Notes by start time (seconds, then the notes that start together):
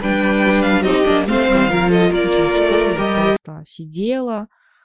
0.00 G3 D4 B4 G5
0.62 F5
0.82 C4 D#4 G4 D#5
1.04 A#3 D4
1.27 A3 C4 C5 F5
1.48 G3
1.68 F3 F4 A#4
1.89 A4 D#5
2.10 A#3 A#4 D5
2.53 A3
2.97 G3 G4 D#5